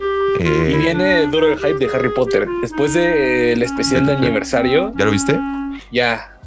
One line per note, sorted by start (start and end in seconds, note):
0.00 0.42 G4
0.42 0.65 F4
0.70 0.91 E4
0.91 1.33 D4
1.33 1.55 D#4
1.58 1.80 G4
1.80 2.23 G#4
2.23 2.44 G4
2.44 2.67 F4
2.69 3.58 D#4
3.60 4.48 C#4
4.48 4.90 C4
4.90 5.80 C#4